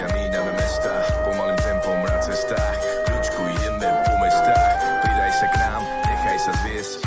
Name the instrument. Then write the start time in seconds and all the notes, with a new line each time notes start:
flute
0.00 D#5
3.80 F5
4.74 G5
5.72 G#5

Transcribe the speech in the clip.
a míňame mesta. Pomalým tempom na cestách. Kľúčku ideme po mestách. Pridaj sa k nám, nechaj sa zviesť.